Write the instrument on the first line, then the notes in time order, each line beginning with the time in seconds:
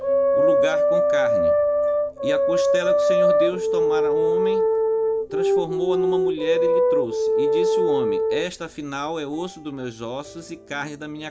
horn
0.00 C#5
0.71 D5
2.16 C#5
2.81 D5
3.52 A4
5.30 G4
5.66 F#4
6.37 B4
7.08 A4